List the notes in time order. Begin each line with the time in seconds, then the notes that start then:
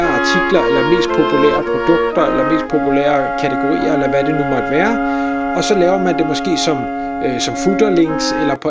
0.01 C#4 F4 G#4 C#5
0.54 A#3 A#4
1.06 A3 C5
1.61 A#3 A#4 C#5
2.10 C4 D#4 G#4 D#5
2.68 C#4 F5
3.76 C#3
7.50 C#4
8.01 C4 D#4 G#5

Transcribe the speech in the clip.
artikler, eller mest populære produkter, eller mest populære kategorier, eller hvad det nu måtte være. Og så laver man det måske som, øh, som footerlinks, eller på